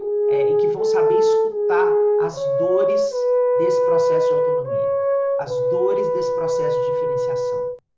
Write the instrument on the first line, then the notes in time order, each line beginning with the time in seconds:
horn
0.00 G#4
0.76 A4
1.51 G#4
2.33 C#5
3.11 B4
4.65 C#5
5.47 B4